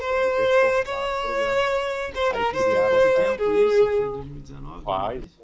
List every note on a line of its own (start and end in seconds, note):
0.00 0.85 C5
0.85 2.12 C#5
2.14 2.33 C5
2.33 2.53 A#4
2.53 3.37 C5
3.37 4.22 G#4